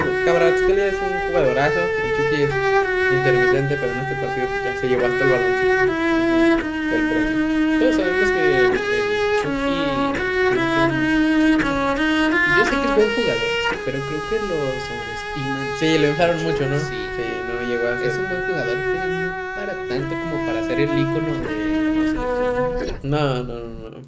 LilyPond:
\new Staff \with { instrumentName = "cello" } { \time 4/4 \tempo 4 = 84 fis'4 g'4 a'4. g'8 | fis'4 g'2 fis'4~ | fis'16 e'4 dis'2 fis'8.~ | fis'16 gis'4 cis'4 fis'8 e'8 dis'8.~ |
dis'16 cis'8 dis'8 f'8 cis'8 ais'4 gis'8.~ | gis'2.~ gis'16 fis'8.~ | fis'1 | e'2 dis'4 b4 | }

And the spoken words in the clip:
es un jugadorazo. El Chucky es intermitente, pero en este partido pues, ya se llevó hasta el baloncito, ¿no? El premio. Todos sabemos que el, el Chucky, como que el... Yo sé que es buen jugador, pero creo que lo sobreestiman. Sí, lo inflaron mucho, ¿no? Sí. Sí, no llegó a ser. Es un buen jugador, pero no para tanto como para ser el ícono de la nueva selección de México. No, no, no, no.